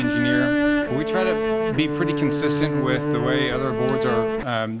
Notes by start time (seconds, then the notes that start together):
0.00 D4
0.85 A3
1.76 D3
3.51 A3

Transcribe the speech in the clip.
engineer. We try to be pretty consistent with the way other boards are um,